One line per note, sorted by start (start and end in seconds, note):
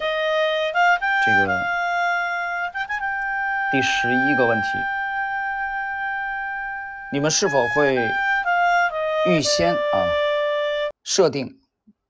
0.00 0.73 D#5
0.73 0.98 F5
1.00 1.47 G5
1.47 2.70 F5
2.73 2.86 G5
2.88 2.99 G#5
2.99 7.43 G5
7.43 7.93 G#5
7.94 8.44 G5
8.44 8.90 F5
8.90 9.40 D#5
9.43 10.91 D5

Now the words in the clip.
这个。第十一个问题，你们是否会预先啊设定